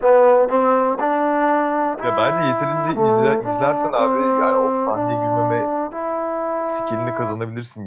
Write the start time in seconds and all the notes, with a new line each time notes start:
0.01 B3
0.48 C4
0.99 D4
1.99 E4
2.93 A3
3.42 D4
3.97 C4
4.93 D4
5.91 E4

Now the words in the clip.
Ya bence yeterince izler, izlersen abi yani o sahneye gülmeme skillini kazanabilirsin